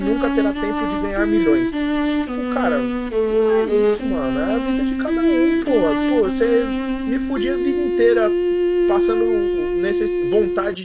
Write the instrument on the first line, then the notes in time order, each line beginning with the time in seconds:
viola
0.00 C#4
0.55 D4
1.16 E4
1.72 D4
2.27 B3
3.11 A3
3.67 G#3
3.99 C4
5.07 E4
5.67 D4
6.23 C4
7.36 F4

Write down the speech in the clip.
nunca terá tempo de ganhar milhões. Tipo, cara, não é isso, mano. É a vida de cada um, pô. Pô, você me fudia a vida inteira passando necess... vontade